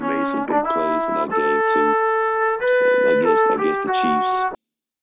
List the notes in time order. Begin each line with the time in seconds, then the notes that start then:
0.00 C#4
0.50 D4
0.64 E4
1.30 A4
2.60 B4
3.24 A4
3.57 G4
3.87 F#4